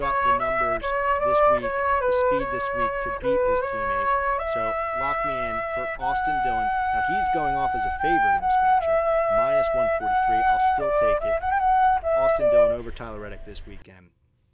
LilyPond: \new Staff \with { instrumentName = "flute" } { \time 4/4 \tempo 4 = 150 cis''4 e''4 cis''4 d''4 | cis''4 b'4 cis''2 | b'4 cis''2 e''4~ | e''2. fis''4~ |
fis''1 | g''4 fis''4 e''2~ | e''4 fis''2 d''4 | e''8 fis''16 g''16 fis''4 e''4 d''4 | }